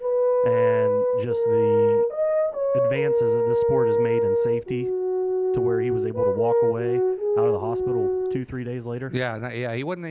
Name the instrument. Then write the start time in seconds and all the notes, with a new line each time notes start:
horn
0.00 B4
1.27 A#4
2.10 D#5
2.53 C#5
2.94 A#4
4.66 F#4
6.13 B4
6.34 A#4
6.77 F#4
7.17 G#4
7.59 F#4